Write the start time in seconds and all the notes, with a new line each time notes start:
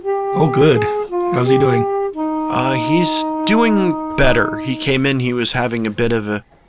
0.00 G4
0.70 G#4
1.07 F4
1.41 G4
2.10 D#4